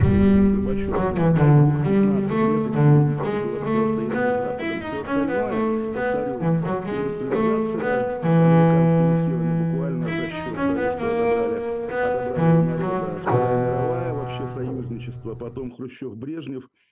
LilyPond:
\new Staff \with { instrumentName = "double bass" } { \time 4/4 \tempo 4 = 131 g2 fis8 e8 d4 | g4 a4 d4 gis4 | a4 b4 e'8 dis'8 cis'8 b8 | a4 b4 e8 fis8 gis4 |
a4 b4 e2~ | e2 e'8 dis'8 cis'8 b8 | ais2 b4 e4 | fis4 b,2. | }